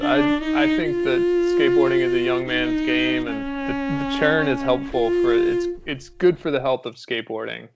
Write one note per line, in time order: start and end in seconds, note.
0.00 0.41 D4
0.41 0.81 D#4
0.81 2.45 F4
2.45 3.25 D#4
3.25 4.90 C#4
4.92 5.75 F4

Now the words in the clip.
I I think that skateboarding is a young man's game, and the, the churn is helpful for it's it's good for the health of skateboarding.